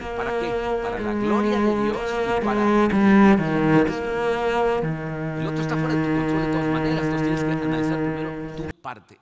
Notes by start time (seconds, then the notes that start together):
0.00 A#3
0.98 G#3
1.94 A#3
2.41 G#3
2.92 G3
3.38 D#3
3.88 A#3
4.82 D#3